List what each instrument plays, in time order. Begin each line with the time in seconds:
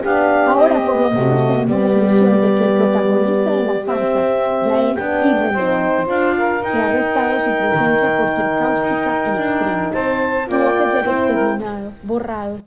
0.00 double bass B3, horn D4, saxophone G4, clarinet F5
0.56 horn C4, double bass C4, clarinet D#5
0.83 horn B3
1.12 double bass C3, horn A3, saxophone F#4
1.65 double bass G3, horn B3, saxophone G4, clarinet D5
3.86 double bass C4, horn C4, clarinet E5
4.95 double bass B3, horn D4, clarinet G5
5.53 double bass C4, horn D#4, saxophone C5
6.05 double bass D4, horn F4, clarinet F5
6.37 saxophone A#4
6.62 double bass D#4, horn D#4, clarinet G5
7.73 double bass D#3
8.82 double bass D#4
9.36 double bass D4
9.92 double bass C4, saxophone C5, clarinet A5
10.46 double bass A#3, horn F4, saxophone D5, clarinet G5
11.04 double bass C4, horn E4, saxophone C5
11.31 saxophone A#4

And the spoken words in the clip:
Ahora por lo menos tenemos la ilusión de que el protagonista de la farsa ya es irrelevante. Se ha restado su presencia por ser cáustica en extremo, Tuvo que ser exterminado, borrado,